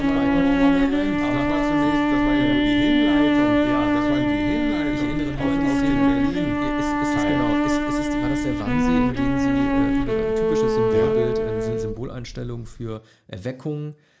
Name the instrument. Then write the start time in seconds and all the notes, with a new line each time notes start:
viola
0.00 C#4
0.91 D4
5.39 C#4
6.33 D4
8.65 B3
9.15 C#4
10.07 A3